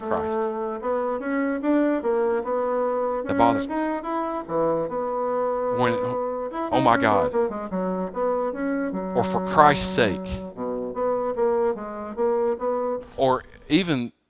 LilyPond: \new Staff \with { instrumentName = "bassoon" } { \time 4/4 \tempo 4 = 148 a2 b4 cis'4 | d'4 ais4 b2 | cis'4 dis'4 e'4 e4 | b1 |
e'8 dis'8 cis'8 b8 ais8 gis8 fis4 | b4 cis'4 fis2~ | fis2 b,4 b4 | ais4 gis4 ais4 b4 | }